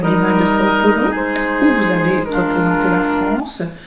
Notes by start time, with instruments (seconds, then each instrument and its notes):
0.00 bassoon G3, clarinet D#4, oboe A#4, flute D#5
1.10 bassoon G#3, oboe G#4, flute C5
2.25 clarinet D4, flute A#4
2.32 oboe F4